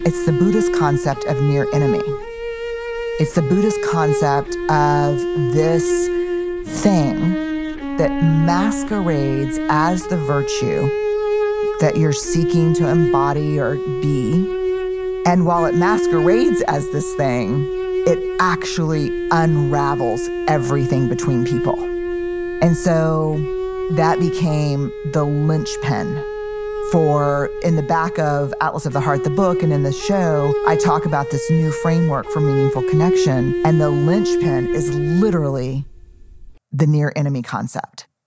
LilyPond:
\new Staff \with { instrumentName = "viola" } { \time 4/4 \tempo 4 = 54 f'4 gis'4 ais'4 gis'4 | f'2 dis'4 cis'4 | dis'4 gis'2 f'4 | fis'2 f'4 fis'4~ |
fis'4 f'2.~ | f'4 fis'4 gis'2~ | gis'2 fis'4 gis'4 | ais'4 gis'8 fis'8 f'2 | }